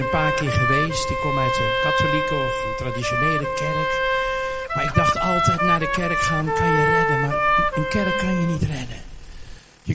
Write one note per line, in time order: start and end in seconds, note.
0.00 0.43 C5
0.45 0.88 D5
0.89 3.01 C5
3.01 3.42 D5
3.42 4.68 C5
4.68 4.90 E5
4.94 5.15 D5
5.15 5.57 E5
5.57 5.78 D5
5.79 5.99 C#5
5.99 6.42 D5
6.46 7.29 A4
7.29 7.71 D5
7.71 8.57 C5